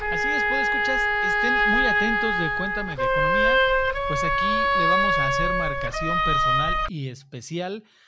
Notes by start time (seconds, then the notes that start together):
0.00 G#4
2.98 C5
3.93 C#5
5.92 D#5